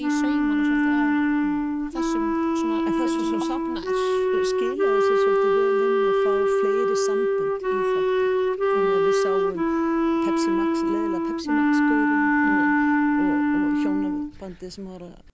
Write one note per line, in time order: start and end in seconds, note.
0.00 1.90 D4
1.92 3.82 E4
3.82 4.76 F#4
4.76 7.60 G4
7.60 8.55 F#4
8.57 9.52 G4
9.54 11.44 E4
11.44 14.29 D4